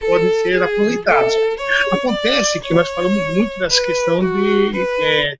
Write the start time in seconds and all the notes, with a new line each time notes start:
0.01 A4
0.51 G#4
1.08 A4
1.57 C#5
2.07 D5
2.62 C#5
3.69 B4
4.20 F#4
4.72 B4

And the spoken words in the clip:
podem ser aproveitados. Acontece que nós falamos muito dessa questão de, é,